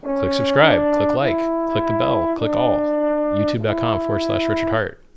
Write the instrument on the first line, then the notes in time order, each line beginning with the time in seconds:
horn
0.03 C#4
0.61 D4
1.19 E4
2.38 D4
3.59 E4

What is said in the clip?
click subscribe, click like, click the bell, click all. YouTube.com forward slash Richard Heart.